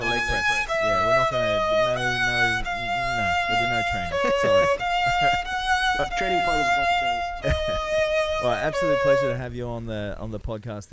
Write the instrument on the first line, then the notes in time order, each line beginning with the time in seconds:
violin
0.00 G#5
0.68 E5
1.31 D#5
1.96 F#5
2.64 F5
4.11 C#5
4.79 F5
5.44 F#5
6.10 F5
7.41 D#5
8.72 C#5